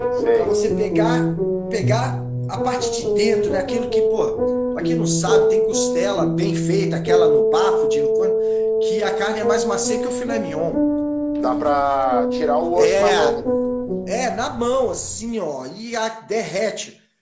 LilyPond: \new Staff \with { instrumentName = "tuba" } { \time 4/4 \tempo 4 = 134 b8 ais8 gis8 fis8 e4 fis4 | b,4.~ b,16 b8 ais8 gis4 cis'16~ | cis'16 b8 a4 b4 e4 a16~ | a8. b4 e2 a16~ |
a1~ | a4 ais4 b4 cis'4 | d'2 cis'4 b4~ | b8 a8 gis8 ais8 b4 fis4 | }